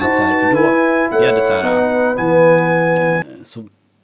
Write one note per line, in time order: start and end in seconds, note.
0.00 0.56 D#4
0.00 0.54 F#4
0.00 0.28 C5
0.00 0.54 A5
0.30 1.11 B4
0.54 1.62 E4
0.54 1.10 E4
0.54 1.08 G#5
1.10 1.62 A3
1.10 1.65 C#5
1.10 2.16 F#5
1.62 2.16 B3
1.62 2.14 D#4
1.62 3.22 B4
2.14 3.22 E3
2.14 3.22 B3
2.14 3.22 G#5